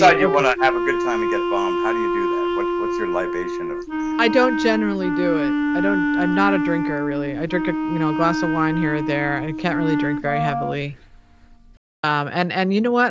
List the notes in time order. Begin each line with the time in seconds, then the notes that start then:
0.00 G4
0.55 F4
3.86 D#4
4.98 D4
7.46 D#4
9.66 D4
10.20 A#3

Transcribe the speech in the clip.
decide you Okay. want to have a good time and get bombed, how do you do that? What What's your libation of? I don't generally do it. I don't. I'm not a drinker really. I drink a you know a glass of wine here or there. I can't really drink very heavily. Um, and and you know what?